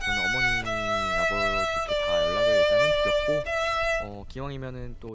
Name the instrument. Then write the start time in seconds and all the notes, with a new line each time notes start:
violin
0.00 F#5
0.65 E5
1.88 D5
3.45 E5